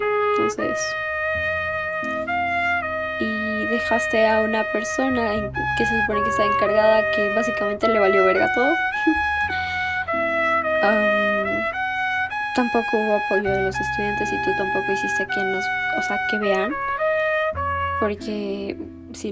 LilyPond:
\new Staff \with { instrumentName = "trumpet" } { \time 4/4 \tempo 4 = 106 gis'4 dis''2. | f''4 dis''2.~ | dis''4.~ dis''16 gis''4 cis''4 dis''16~ | dis''4.~ dis''16 e''4 fis''4 gis''16~ |
gis''8. fis''4 e''4 dis''4~ dis''16~ | dis''16 e''8 fis''4 gis''2 fis''16~ | fis''16 gis''2~ gis''8. fis''4~ | fis''4 dis''8 cis''8 dis''4 cis''4 | }